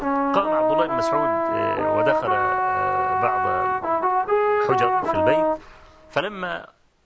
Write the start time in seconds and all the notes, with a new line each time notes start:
0.00 C#4
0.43 D#4
0.87 E4
1.78 D#4
2.26 F#4
3.82 E4
4.02 F#4
4.27 G#4
4.69 F#4
5.05 E4
5.14 D#4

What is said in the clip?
قام عبد الله بن مسعود ودخل بعض الحجر في البيت. فلما